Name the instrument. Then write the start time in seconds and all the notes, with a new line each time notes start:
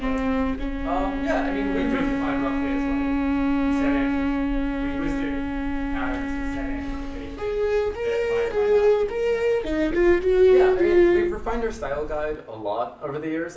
viola
0.00 C4
0.59 C#4
7.37 G#4
7.95 A#4
8.51 G#4
9.09 A#4
9.64 D#4
9.93 F4
10.21 F#4
10.77 F4